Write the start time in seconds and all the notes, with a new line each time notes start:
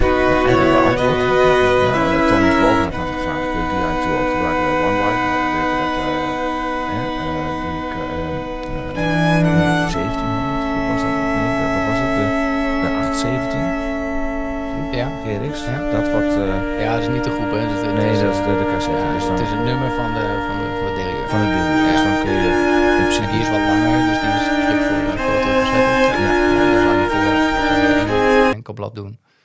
0.00 B3 D#4 F#4 B4
0.47 E4 C#5
0.96 F#4 B4 D#5
1.93 C#4 E4 E5
2.40 A#4
2.89 B3 D#4 B4 F#5
8.94 E3 D4 G#5
9.44 A4 F#5
9.91 A3 C#4 E5
15.47 D4 F5
16.45 A#3 A#4
21.27 D#4 G5
22.25 D4 F4 G#5
23.22 D#4 G5
24.20 D4
25.16 C4 C5 G#5
26.11 D4 F4 A#4
27.08 D#4 G5
27.58 D4
28.07 C4 G#4 G#5